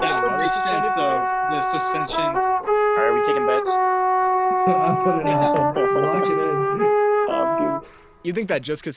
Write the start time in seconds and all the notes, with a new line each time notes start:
0.00 F#4
2.12 E4
2.35 F#4
2.66 G#4
3.65 F#4
5.22 D4
5.75 G4
6.78 G#4
7.29 E4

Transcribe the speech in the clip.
pick That would another make sense suspended player? though. The suspension. All right, are we taking bets? I'm putting Yeah. Hopkins. Lock it in. Hopkins. You think that just because